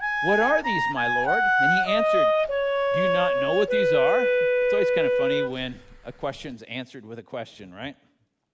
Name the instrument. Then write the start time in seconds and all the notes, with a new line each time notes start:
clarinet
0.00 G#5
0.63 A#5
0.95 G#5
1.25 F#5
1.85 D#5
2.48 C#5
3.68 B4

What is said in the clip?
What are these, my Lord? And he answered, Do you not know what these are? It's always kind of funny when a question's answered with a question, right?